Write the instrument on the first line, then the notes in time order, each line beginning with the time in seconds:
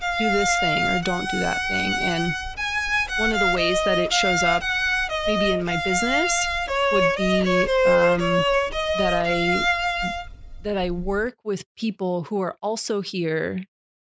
violin
0.00 F5
1.02 F#5
2.56 G#5
3.08 F#5
3.33 F5
3.56 D#5
4.10 F5
4.60 F#5
5.09 D#5
5.67 F5
6.67 C#5
7.16 D#5
7.45 C#5
7.66 C5
8.19 C#5
8.72 D#5
9.24 F5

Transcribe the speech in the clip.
do this thing or don't do that thing and one of the ways that it shows up maybe in my business would be um that i that i work with people who are also here